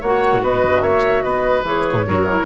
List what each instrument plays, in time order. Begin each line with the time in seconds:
0.00 bassoon A#3, clarinet F#4, oboe C#5, flute F#5
0.42 bassoon B3, oboe B4, flute D#5
0.80 bassoon A#3, oboe C#5, flute E5
1.22 bassoon B3, oboe B4, flute D#5
1.63 bassoon E3, clarinet G#4, flute C#5
2.06 bassoon F#3, clarinet F#4, oboe A#4
2.28 clarinet E4